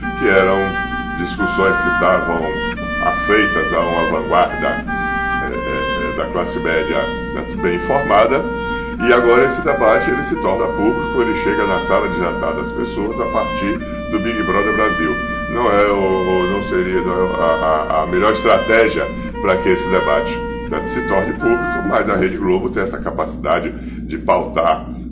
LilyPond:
\new Staff \with { instrumentName = "oboe" } { \time 4/4 \tempo 4 = 87 g'2 f'4. ais'8 | d''4. c''8 ais'8 gis'8 g'4 | c''4 ais'2 a'4 | ais'4 f'4 g'4 ais'4~ |
ais'2. c''4 | d''2. c''4~ | c''8 ais'4. c''2 | ais'2 a'4 f'4 | }